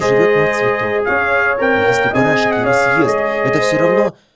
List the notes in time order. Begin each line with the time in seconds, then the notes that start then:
0.00 G#3 G#4 C5 D#5
1.04 C#4 C#5 F5
1.58 C4 A#4 G5
1.84 A#3
2.10 C4 G#4 D#5 G#5
2.51 F#5
2.63 C#4 C#5 F5
3.06 G#3 D#5
3.58 C5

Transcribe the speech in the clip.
живет мой цветок. Но если барашек его съест, это все равно,